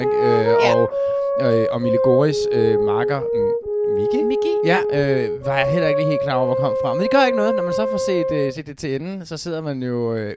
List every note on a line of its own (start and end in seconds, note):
0.00 0.44 G#4
0.44 0.66 A#4
0.66 0.88 C5
0.89 1.79 C#5
1.80 2.25 C5
2.25 3.15 G#4
3.17 3.62 A#4
3.62 5.41 G#4
5.41 6.30 C#5
6.30 8.56 C5